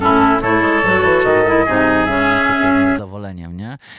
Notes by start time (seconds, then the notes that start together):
0.00 A2 C#4 E4 A4
0.40 A3 E4 A4 C#5
0.61 G#3
0.84 F#3 F#4
1.02 E3
1.23 D#3 D#5
1.45 E4
1.65 C3 D#4 G#4
2.05 C#3 C#4 E5
2.58 C#4